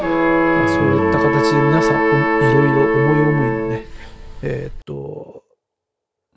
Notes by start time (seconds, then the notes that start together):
0.00 E3 E4 G#4 C#5
0.96 A3 A4